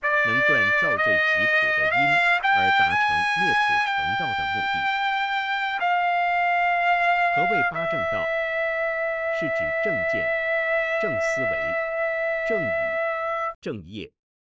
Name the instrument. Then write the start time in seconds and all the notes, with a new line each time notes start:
trumpet
0.03 D5
0.97 D#5
1.91 F5
2.42 G5
2.90 G#5
3.85 G5
5.79 F5
7.74 E5